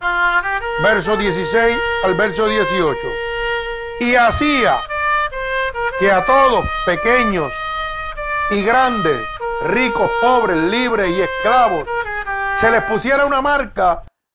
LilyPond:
\new Staff \with { instrumentName = "oboe" } { \time 4/4 \tempo 4 = 147 f'4 g'8 ais'4 a'8 ais'4~ | ais'2 c''4 ais'4~ | ais'2 dis''2 | d''4 c''4 ais'8 c''8 d''4 |
dis''4 d''4 dis''2 | d''4 dis''2 ais'4~ | ais'2. c''4~ | c''4 ais'8 gis'8 g'2 | }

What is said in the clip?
verso 16 al verso 18. Y hacía que a todos, pequeños y grandes, ricos, pobres, libres y esclavos, se les pusiera una marca